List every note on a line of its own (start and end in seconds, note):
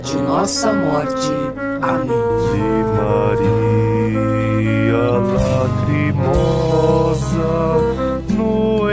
0.03 0.53 C#3
0.53 1.02 C#4
1.02 1.53 C4
1.55 1.80 C#4
1.80 2.06 C4
2.07 2.57 A#3
2.57 3.07 A3
3.07 4.09 A#3
4.13 4.63 C4
4.63 5.11 C#4
5.11 5.61 G3
5.61 6.13 G#3
6.17 6.67 F3
6.67 7.19 D#3
7.19 7.69 G#3
7.69 7.95 A#3
7.95 8.20 C4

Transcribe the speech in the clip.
de nossa morte. Amém. De Maria lacrimosa, no